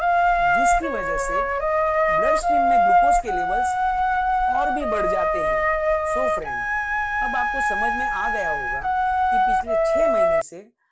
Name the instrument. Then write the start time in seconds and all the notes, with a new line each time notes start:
flute
0.00 F5
0.81 C#5
1.60 D#5
2.41 F5
3.25 F#5
4.80 D#5
6.43 G#5
8.81 F#5
9.66 E5